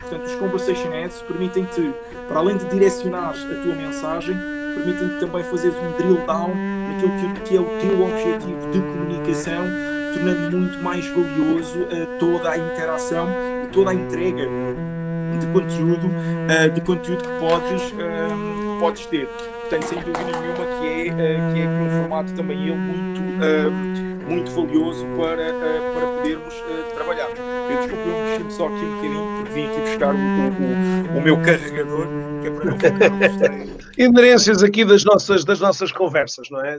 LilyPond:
\new Staff \with { instrumentName = "cello" } { \time 4/4 \tempo 4 = 57 b4 ais4 b4 cis'4 | d'4 b4 g4 a4 | d4 d'4 cis'4 b4~ | b4 b,4 e2 |
b4 gis4 ais4 b4 | e4 fis2 b,4 | b4 ais4 b8 a8 gis4 | a8 g8 fis8 e8 d4 g4 | }